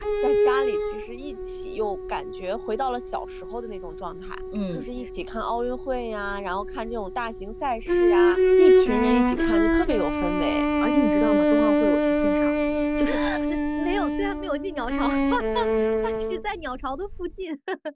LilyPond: \new Staff \with { instrumentName = "viola" } { \time 4/4 \tempo 4 = 117 gis'2 fis'2~ | fis'1~ | fis'1~ | fis'2.~ fis'16 f'8.~ |
f'16 fis'4 b4 e'4 d'8.~ | d'1~ | d'1~ | d'4 cis'4 a2 | }